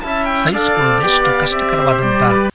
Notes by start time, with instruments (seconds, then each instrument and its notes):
0.00 cello C#4, trombone E4, oboe A5
0.06 oboe E5
0.24 oboe G5
0.51 cello D4, trombone A4, oboe D5 F5
0.78 cello C4
1.01 cello B3, trombone G4, oboe G5
1.23 oboe F5
1.49 cello C4, oboe E5
1.78 oboe C5
2.01 cello G3, oboe D5
2.27 oboe B4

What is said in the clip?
ಸಹಿಸಿಕೊಳ್ಳುವುದೆಷ್ಟು ಕಷ್ಟಕರವಾದಂಥ